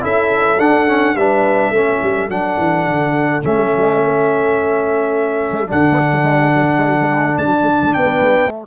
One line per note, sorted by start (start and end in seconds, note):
0.00 0.58 C#4
0.00 0.57 E4
0.00 1.16 A4
0.00 0.59 E5
0.58 1.15 D4
0.58 0.87 D4
0.58 1.16 F#5
0.87 1.15 C#4
1.15 1.70 G3
1.15 1.74 D4
1.15 1.73 B4
1.15 2.29 E5
1.70 1.98 A3
1.70 2.29 C#4
1.70 7.96 A4
2.02 2.29 G3
2.29 2.57 F#3
2.29 3.42 D4
2.29 3.43 F#5
2.57 2.86 E3
2.86 3.43 D3
3.43 5.71 A3
3.43 5.67 C#4
3.43 5.71 E5
5.67 7.39 D3
5.67 8.50 D4
5.67 7.37 F#5
7.37 7.95 D4
7.37 7.94 A5
7.94 8.50 B3
7.94 8.50 B4
7.94 8.50 G5